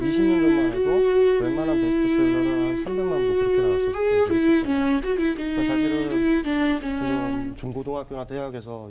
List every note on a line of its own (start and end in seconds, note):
0.00 0.71 E4
0.72 1.42 F#4
1.42 2.85 E4
2.87 3.94 F#4
3.94 4.30 G#4
4.30 4.64 E4
4.64 5.00 C#4
5.03 5.18 F#4
5.18 5.35 E4
5.37 6.08 D#4
6.10 6.44 E4
6.44 6.80 D4
6.81 7.53 C#4